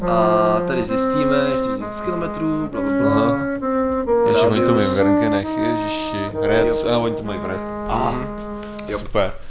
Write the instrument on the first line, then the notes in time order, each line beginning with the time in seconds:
bassoon
0.00 F3
0.87 C4
1.79 G#3
2.70 C#4
3.60 C4
4.05 A#3
4.54 C4
4.98 D4
5.42 D#4
6.31 D#3
7.22 G#3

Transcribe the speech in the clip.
A tady zjistíme 4000 km, bla bla bla. Aha. Ježiš, oni to mají Radius. v rentgenech, ježiši, Reds, a oni to mají v Reds. Mhm. Jo. Super.